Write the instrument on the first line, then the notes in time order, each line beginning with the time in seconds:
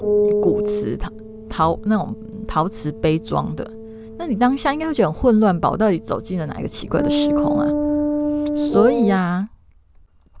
tuba
0.00 G#3
0.87 A3
6.95 D4
8.72 A#3